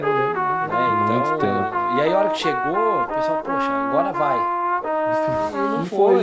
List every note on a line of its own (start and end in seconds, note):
0.02 0.35 G#4
0.35 0.69 F#4
0.71 1.39 F4
1.39 1.72 F#4
1.72 2.05 F4
2.05 2.39 D#4
2.43 2.74 F#4
2.74 3.08 F4
3.09 3.44 D#4
3.45 4.13 C#4
4.13 4.82 F4
4.83 5.52 D#4
5.52 5.85 C#4